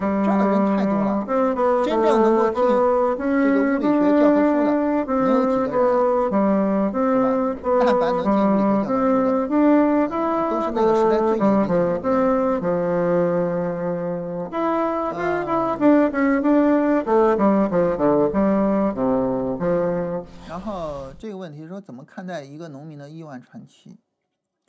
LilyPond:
\new Staff \with { instrumentName = "bassoon" } { \time 4/4 \tempo 4 = 95 g2 c'8 b8 a4 | b4 cis'4 d'2 | c'4 b4 g4 c'4 | b4 g4 c'4 d'4 |
e'4 a4 g8 f8 c'4 | f2. e'4 | f'8 e'8 d'8 cis'8 d'4 a8 g8 | f8 d8 g4 c4 f4 | }